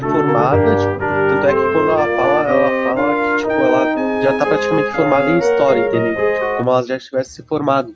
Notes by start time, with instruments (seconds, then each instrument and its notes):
0.00 tuba D3, trombone A3, horn F#4, trumpet A4
0.25 trombone A#3
0.36 trombone A3
0.49 tuba G2, trombone A#3, horn D4, trumpet G4
0.97 tuba G3, trombone D4, horn G4, trumpet A#4
1.47 tuba A3, trombone C4, trumpet C5
1.74 horn F4
1.94 trombone A#3, tuba A#3, trumpet D5
2.22 trombone D4
2.46 tuba C4, trombone G4, horn C5, trumpet D#5
2.94 tuba D4, trombone F4, horn A#4, trumpet F5
3.43 trombone D#4, tuba D#4, trumpet G5
3.95 tuba C4, horn G#4, trumpet G#5
4.42 tuba G#3, trombone G#4, horn C5
4.92 tuba C#4, horn C#5, trumpet F5
5.16 tuba C4
5.39 tuba A#3, trombone A#4, trumpet F#5
5.66 tuba G#3, trumpet F5
5.90 tuba F#3, trumpet D#5
6.13 tuba G#3, trombone G#4, horn C5
6.40 trombone F#4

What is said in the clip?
formada, tipo, tanto é que quando ela fala, ela fala que, tipo, ela já tá praticamente formada em história, entende? Tipo, como ela já tivesse se formado.